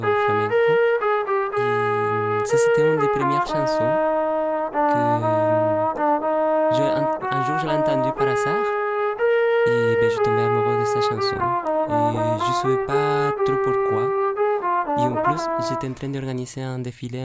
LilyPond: \new Staff \with { instrumentName = "trombone" } { \time 4/4 \tempo 4 = 121 gis'4 ais'4 gis'8 g'8 gis'4~ | gis'4 ais'4 gis'8 f'8 dis'4~ | dis'4. d'4 dis'4. | d'8 dis'2 fis'4 dis'8~ |
dis'8 gis'2 ais'4.~ | ais'8 gis'2 g'8 f'8 dis'8 | d'8 dis'8 f'8 g'8 gis'4 g'4~ | g'4 gis'8 f'8 d'8 dis'16 f'16 e'4 | }